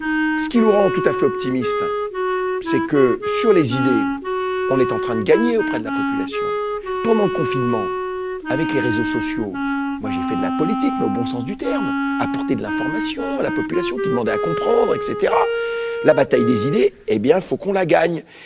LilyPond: \new Staff \with { instrumentName = "clarinet" } { \time 4/4 \tempo 4 = 114 dis'4 fis'2 gis'4 | fis'4 e'8 fis'8 gis'4 cis'4 | fis'2 e'8 dis'8 cis'4 | gis'4 fis'2. |
dis'2 cis'4 c'4~ | c'2 cis'2 | dis'4 cis'8 dis'8 f'8 g'8 gis'4~ | gis'4 ais'2 gis'4 | }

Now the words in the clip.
ce qui nous rend tout à fait optimistes, c'est que sur les idées, on est en train de gagner auprès de la population. Pendant le confinement, avec les réseaux sociaux, moi j'ai fait de la politique, mais au bon sens du terme, apporter de l'information à la population qui demandait à comprendre, etc. La bataille des idées, eh bien, il faut qu'on la gagne.